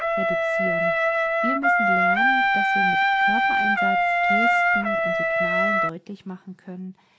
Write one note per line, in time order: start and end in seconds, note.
0.00 1.61 E5
1.62 2.15 F5
2.15 3.76 G5
3.76 4.83 F5
4.84 5.89 E5